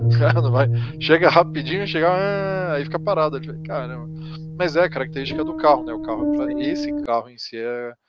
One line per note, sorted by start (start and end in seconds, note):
0.00 0.84 A#2
0.84 5.30 D#3
5.30 6.16 D#4
6.18 7.04 D4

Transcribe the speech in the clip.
cara, não vai. Chega rapidinho, chega. Ah, aí fica parado. Falei, caramba. Mas é característica do carro, né? O carro, pra, esse carro em si é.